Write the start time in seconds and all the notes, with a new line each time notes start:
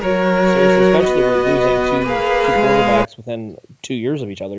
0.00 F#3 F#4 A#4 C#5
0.99 B3 B4 D#5
2.02 A#3 G#4 F5
2.55 G#3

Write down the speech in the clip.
seriously, especially with losing two two quarterbacks within two years of each other.